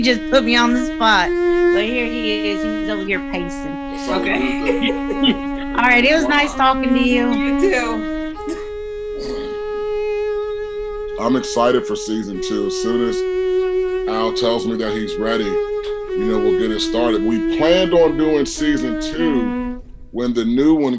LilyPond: \new Staff \with { instrumentName = "viola" } { \time 4/4 \tempo 4 = 97 dis'2 f'4 dis'4~ | dis'4 cis'2.~ | cis'2~ cis'8 c'4 cis'8~ | cis'8 dis'4 gis'2~ gis'8~ |
gis'1 | fis'1 | gis'2 fis'4 e'4~ | e'2 dis'4 b4 | }